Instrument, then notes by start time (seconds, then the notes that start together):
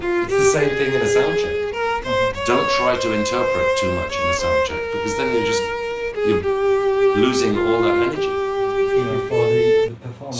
violin
0.01 F4
0.29 G4
0.57 G#4
1.72 A#4
2.04 C5
2.34 C#5
2.94 C5
4.09 C#5
4.38 C5
4.68 A#4
6.15 G#4
6.43 G4
7.54 F4
8.15 G4
9.30 A4